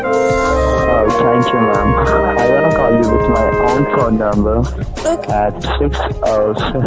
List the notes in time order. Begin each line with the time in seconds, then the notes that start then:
0.00 A3 C4 C5 F5
0.55 D#5
1.01 A#3 F4 A#4 C#5
1.56 G#3
2.04 G3 D#4 D#5
3.07 G#3 G#4 C5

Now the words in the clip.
oh, thank you, ma'am. I wanna call you with my own phone number at six oh